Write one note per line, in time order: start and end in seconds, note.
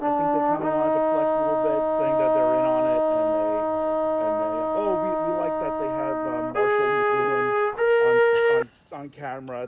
0.00 0.59 D4
0.61 6.54 D#4
6.54 7.73 G#4
7.77 8.62 A#4